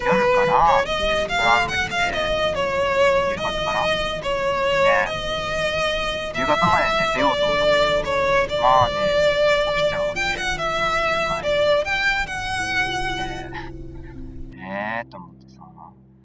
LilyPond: \new Staff \with { instrumentName = "violin" } { \time 4/4 \tempo 4 = 142 b'4. cis''8 dis''4 f''4 | fis''8 f''8 dis''4 cis''2 | dis''2 cis''2 | dis''2. e''4~ |
e''4 d''2 cis''4 | d''1 | g''8 fis''8 e''2 d''4 | g''4 fis''2. | }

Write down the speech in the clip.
夜からレストランの日で、夕方からで、夕方まで寝てようと思ったんだけど、まあね、起きちゃうわけ。もう昼前に。で、えーと思ってさ。